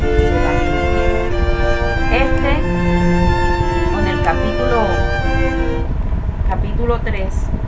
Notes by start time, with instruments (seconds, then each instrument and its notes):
0.00 cello D4, viola F4, violin A4 F5
0.32 violin B4
0.64 cello A3, violin C5
1.30 cello A#3, violin D5 G5
1.96 cello C4, viola E4, violin C5
2.58 cello F3, viola F4, violin A5
3.28 cello F4
3.60 cello E4
3.92 cello D4, violin D5
4.26 cello C4
4.55 cello A#3, violin G5
5.19 cello C4, viola E4, violin C5
5.56 violin A#4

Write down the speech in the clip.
se va a venir. Este, con el capítulo, capítulo 3,